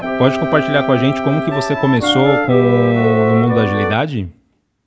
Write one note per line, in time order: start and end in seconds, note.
0.00 1.48 C4
0.00 1.73 G4
0.00 1.97 E5
0.00 1.49 G5
1.48 1.97 C#4
1.48 1.99 A5
1.73 1.98 E4
1.99 2.49 D4
1.99 2.24 F#4
1.99 2.47 D5
1.99 2.49 F5
2.24 2.49 A4
2.47 2.99 G3
2.47 2.95 G4
2.47 2.96 B4
2.47 3.48 E5
2.95 3.48 A3
2.95 3.93 F#4
2.95 3.45 C5
3.45 3.93 B3
3.45 3.70 B4
3.45 3.93 D5
3.72 3.93 A4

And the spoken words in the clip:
pode compartilhar com a gente como que você começou com, no mundo da agilidade?